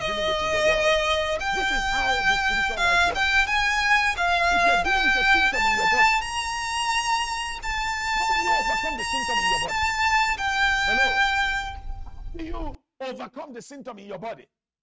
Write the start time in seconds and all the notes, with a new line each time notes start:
0.00 D#5
1.39 G5
2.76 F5
3.14 G5
3.46 G#5
4.16 F5
4.84 G5
5.52 A5
6.21 A#5
7.62 A5
8.97 A#5
9.68 A5
10.37 G5